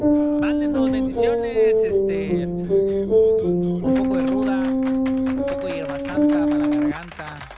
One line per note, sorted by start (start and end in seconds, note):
0.00 0.73 D4
0.73 1.11 C4
1.16 1.53 A#3
1.53 1.89 A3
1.89 2.27 G3
2.28 2.67 F3
2.68 3.07 G3
3.09 3.42 A3
3.42 3.81 F3
3.83 5.36 C4
5.36 6.13 C#4
6.14 6.91 D4